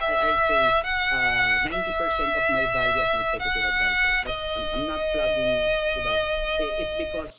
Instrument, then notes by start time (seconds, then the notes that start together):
violin
0.00 E5
0.83 F#5
1.71 E5
3.39 F#5
4.26 D#5